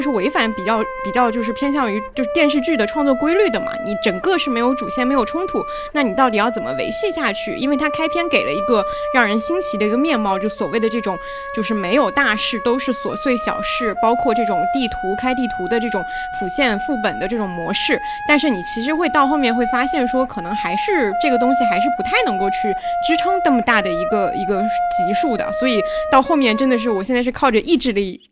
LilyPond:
\new Staff \with { instrumentName = "flute" } { \time 4/4 \tempo 4 = 71 c''2~ c''8 d''8 e''4~ | e''4 d''2 e''4~ | e''4 d''2.~ | d''8 cis''2. dis''8~ |
dis''8 f''4 fis''2~ fis''8~ | fis''8 gis''2 fis''4. | gis''4 f''4 fis''4 f''4 | dis''8 f''16 fis''16 f''4 dis''4 cis''4 | }